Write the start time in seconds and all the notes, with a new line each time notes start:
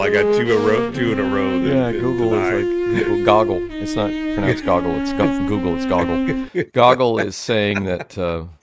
0.00 G#3
0.45 A#3
0.93 C4
1.86 F4
3.69 D#4
4.62 C#4
5.52 C4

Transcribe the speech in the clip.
I got two a row, two in a row. Yeah, Google is like Google goggle. It's not pronounced goggle. It's go- Google. It's goggle. Goggle is saying that uh,